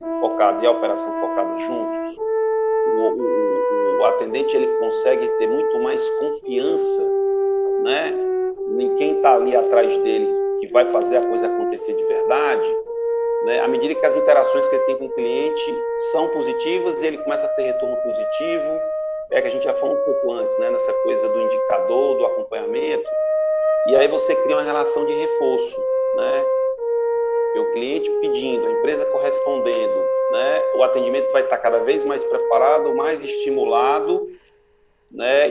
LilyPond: \new Staff \with { instrumentName = "horn" } { \time 4/4 \tempo 4 = 56 e'2 a'4 b'4 | a'2 g'4. fis'8 | g'2 f'4 a'4 | ais'4 c''4 ais'2 |
dis''2 cis''4 c''4~ | c''4 ais'8 dis''4 c''8 ais'4 | c''4 ais'4 gis'8 ais'8 c''4~ | c''4. ais'16 gis'16 ais'4 gis'4 | }